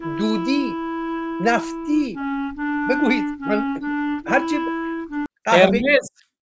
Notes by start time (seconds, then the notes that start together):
0.00 E4
2.11 C#4
2.54 D4
3.37 C#4
3.78 D4
4.23 E4
5.08 D4